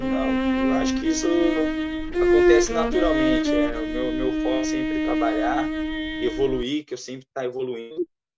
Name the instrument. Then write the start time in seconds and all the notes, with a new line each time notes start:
viola
0.00 C4
1.04 D#4
2.13 F4
2.67 A#3
2.92 D#4
3.44 D4
3.73 D#4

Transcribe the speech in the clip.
Não, eu acho que isso acontece naturalmente. É o meu, meu foco é sempre trabalhar, evoluir, que eu sempre está evoluindo.